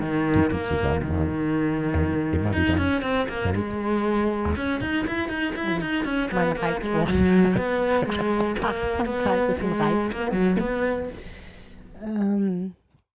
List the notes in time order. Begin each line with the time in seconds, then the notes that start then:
0.00 D#3
0.50 A#3
1.02 D#3
2.52 D#4
2.77 C#4
3.02 C4
3.28 A#3
3.54 G#3
4.56 C#4
4.80 D#4
5.07 E4
5.28 D#4
5.55 E4
5.80 D#4
6.04 C#4
6.31 B3
6.55 A#3
6.81 G#3
7.07 F#3
7.57 B3
8.05 G#3
8.58 A#3
9.05 B3
9.61 G#3
10.12 A#3
10.31 F#3
10.59 B3